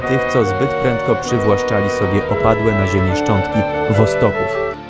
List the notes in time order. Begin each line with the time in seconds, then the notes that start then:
0.00 B3 F#4 B4 D#5
0.41 A#3 C#5 F#5
1.23 B3 B4 D#5
2.28 G#3 E4 E5
2.69 C#4 A4
3.06 D4 F#5
3.31 C#4
3.50 B3 D5 G5
3.72 A3 F#5
3.93 G3 B4 E5
4.32 A3 A4 C#5
4.53 G4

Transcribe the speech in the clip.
tych, co zbyt prędko przywłaszczali sobie opadłe na ziemię szczątki wostoków.